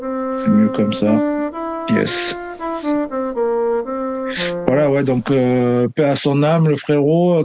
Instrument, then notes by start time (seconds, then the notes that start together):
bassoon
0.00 C4
1.04 D4
1.52 E4
2.06 F4
2.59 E4
2.82 D4
3.10 C4
3.34 A#3
3.84 C4
4.36 F3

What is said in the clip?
C'est mieux comme ça. Yes. Voilà, ouais, donc euh, paix à son âme, le frérot.